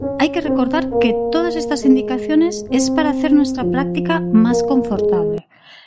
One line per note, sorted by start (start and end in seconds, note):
0.00 0.45 C#4
0.46 0.91 C4
0.91 1.81 A#3
1.81 2.69 G#3
2.69 3.59 C4
3.61 4.49 F3
4.49 4.94 A#3
4.95 5.38 G#3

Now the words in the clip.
hay que recordar que todas estas indicaciones es para hacer nuestra práctica más confortable.